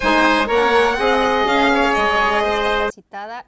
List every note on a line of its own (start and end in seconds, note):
0.00 0.49 G#3
0.00 0.45 D#4
0.00 0.47 C5
0.00 0.47 G#5
0.45 0.98 A#3
0.45 0.94 A#4
0.45 0.96 C#5
0.52 1.47 F#5
0.97 1.45 C4
0.97 2.90 G#4
0.97 1.72 D#5
1.45 1.93 C#4
1.45 1.93 F5
1.74 2.43 C#5
1.93 2.90 G#3
1.93 2.90 D#5
2.43 2.90 C5